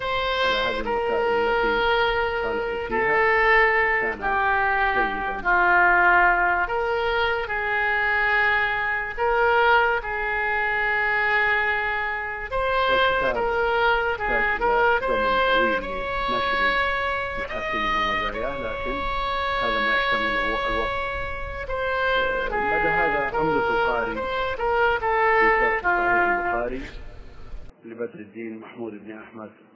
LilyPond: \new Staff \with { instrumentName = "oboe" } { \time 4/4 \tempo 4 = 72 c''4 ais'2~ ais'8 a'8~ | a'4 g'4. f'4. | ais'4 gis'2 ais'4 | gis'2. c''4 |
ais'4 gis'8 ais'8 c''4 cis''4~ | cis''4 dis''4 cis''2~ | cis''2 c''4 gis'4 | ais'4 c''8 ais'8 a'4 f'4 | }